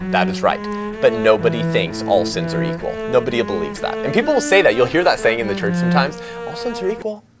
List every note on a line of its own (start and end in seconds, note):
0.00 0.45 F#3
0.48 0.94 G#3
0.94 1.39 A3
1.39 1.86 E3
1.89 2.32 A2
2.32 2.79 E3
2.80 3.27 A3
3.29 3.76 G#3
3.78 4.20 A3
4.20 4.67 D4
4.71 4.92 C4
4.92 5.15 A#3
5.16 5.39 A3
5.40 5.60 G3
5.60 6.07 F3
6.07 7.00 A#3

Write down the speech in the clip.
That is right. But nobody thinks all sins are equal. Nobody believes that. And people will say that. You'll hear that saying in the church sometimes. All sins are equal.